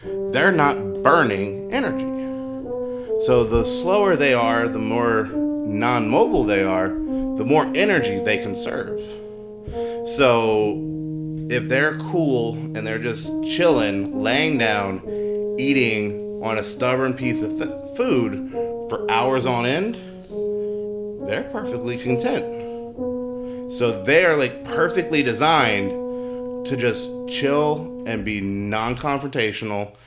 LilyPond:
\new Staff \with { instrumentName = "tuba" } { \time 4/4 \tempo 4 = 68 g2 c'4 b8 a8 | b4 c'4 d'4 dis'4 | c'4 ais4 gis4 ais4 | dis2. dis'8 d'8 |
c'8 ais8 gis2 cis'8 dis'8 | cis'8 c'8 ais8 gis8 fis4 gis4 | cis'8 b8 ais4 b4 cis'4 | ais4 b2. | }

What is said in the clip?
they're not burning energy. So the slower they are, the more non mobile they are, the more energy they conserve. So if they're cool and they're just chilling, laying down, eating on a stubborn piece of th- food for hours on end, they're perfectly content. So they are like perfectly designed to just chill and be non confrontational